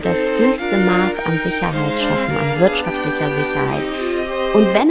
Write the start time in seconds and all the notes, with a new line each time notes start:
0.00 C4 D#4 A4 C5
0.57 D4 F4 A#4 F5
1.15 D#4 G5
1.71 G#3 C5 F5
2.00 D4
2.13 C4
2.28 A#3 D4 A#4
2.56 B3 G#4
2.84 G4 G5
3.68 C4 D#4 D#5
4.00 F4
4.25 G4 C5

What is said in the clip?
das höchste Maß an Sicherheit schaffen, an wirtschaftlicher Sicherheit? Und wenn